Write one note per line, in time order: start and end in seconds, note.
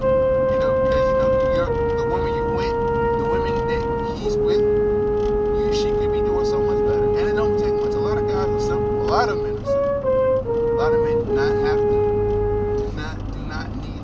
0.00 1.66 C5
1.66 4.16 A#4
4.21 9.62 G#4
9.63 10.02 C#5
10.02 10.44 C5
10.45 11.27 A#4
11.27 12.94 G#4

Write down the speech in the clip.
you know, because you know you're the woman you went, the women that he's with. You, she could be doing so much better, and it don't take much. A lot of guys are simple. A lot of men are simple. A lot of men do not have to, do not, do not need